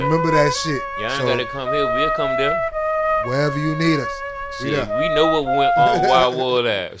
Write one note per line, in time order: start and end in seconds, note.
0.00 0.54 B4
0.54 1.62 C#5
1.63 2.16 D#5
2.16 2.70 E5
2.71 3.23 D#5
3.23 4.85 C#5
4.86 5.40 D#5
5.45 5.95 F5
5.95 6.22 F#5